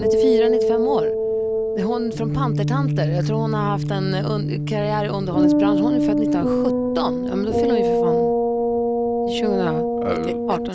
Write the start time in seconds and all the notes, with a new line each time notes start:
0.00 A3
2.13 D3
5.33 D4
6.41 B3
7.51 A#3